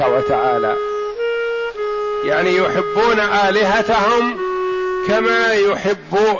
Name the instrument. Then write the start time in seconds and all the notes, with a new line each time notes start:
clarinet
0.00 G#4
1.14 A#4
1.74 G#4
4.34 F#4